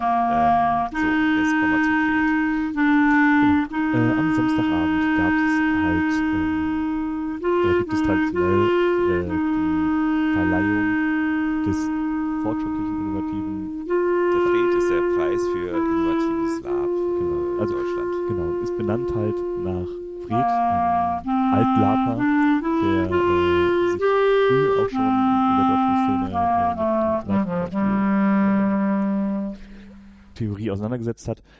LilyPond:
\new Staff \with { instrumentName = "clarinet" } { \time 4/4 \tempo 4 = 65 ais4 dis'2 d'4 | dis'1 | f'8 dis'8 f'4 dis'2~ | dis'2. f'4~ |
f'4 e'4 f'2~ | f'2 ais4 c'4 | d'8 e'8 f'4 g'4 c'4~ | c'8 ais8 a8 g16 f16 g2 | }